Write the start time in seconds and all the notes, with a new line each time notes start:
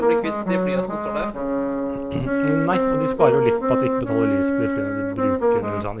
0.00 A#3
0.22 G#3
0.45 F#3
0.87 G#3
1.33 C#3
2.24 C#4
2.70 C4
3.18 A#3
3.60 C4
4.03 C#4
5.16 C4
5.40 A#3
5.61 G#3